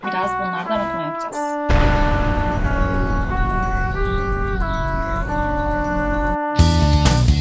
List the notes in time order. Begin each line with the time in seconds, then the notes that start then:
0.03 F#4
0.65 E4
1.32 D4
2.62 C#4
3.29 F#4
3.94 G4
4.60 E4
5.27 D4